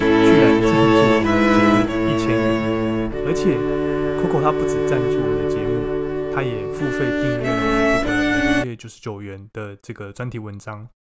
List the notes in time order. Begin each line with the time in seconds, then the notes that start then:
0.00 A2 C#4 E4 A4
0.60 E4 A4 C#5
1.22 G#2 B4 E5
1.83 A2 A4 C#5
3.11 D3 F#4 D5
6.79 D4
7.39 A3 C#4 E5
8.02 D4 F#5
8.33 C#4